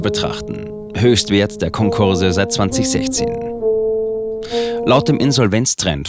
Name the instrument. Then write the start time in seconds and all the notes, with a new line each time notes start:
tuba
0.00 G#3
1.79 A#3
2.71 C4
3.17 A#3
3.60 A3
4.50 A#3